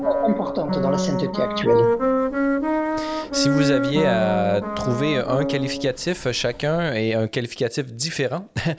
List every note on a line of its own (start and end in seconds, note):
0.00 0.65 C#3
0.67 1.32 F#3
1.32 1.64 G#3
1.64 1.97 A#3
1.98 2.30 C4
2.30 2.61 C#4
2.61 3.26 D#4
3.30 3.93 C#4
3.93 4.59 F#3
4.60 5.23 G#3
5.23 5.88 C#3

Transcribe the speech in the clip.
importante dans la sainteté actuelle. Si vous aviez à trouver un qualificatif chacun et un qualificatif différent